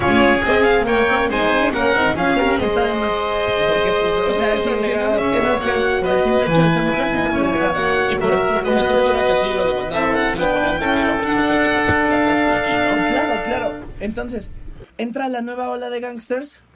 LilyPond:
<<
  \new Staff \with { instrumentName = "violin" } { \time 4/4 \tempo 4 = 139 cis''4 dis''8 f''8 g''4 gis''4 | fis''4 f''4 dis''2~ | dis''1 | e''4 fis''4 dis''4 gis''4~ |
gis''2 fis''4 e''4 | dis''2. e''8 fis''8 | g''2 fis''2 | f''1 | }
  \new Staff \with { instrumentName = "oboe" } { \time 4/4 gis'2 cis''4 c''4 | ais'4 gis'8 ais'8 c''2~ | c''1 | cis''2 b'2~ |
b'4 cis''2 ais'4 | b'2. a'4 | b'4 a'2.~ | a'1 | }
  \new Staff \with { instrumentName = "horn" } { \time 4/4 f'4 gis'4 ais'4 dis'4 | cis'8 dis'8 f'8 g'8 gis'2~ | gis'1~ | gis'4 fis'2 e'4~ |
e'2 fis'2~ | fis'2. e'4 | d'4 e'4 d'2~ | d'1 | }
  \new Staff \with { instrumentName = "double bass" } { \time 4/4 cis'4 c'4 ais4 gis4 | ais8 c'8 cis'4 gis2~ | gis1 | cis'8 b8 ais4 b4 e4 |
e'8 dis'8 cis'8 b8 ais4 fis4 | b2. c'4 | b4 cis'4 d'2~ | d'1 | }
>>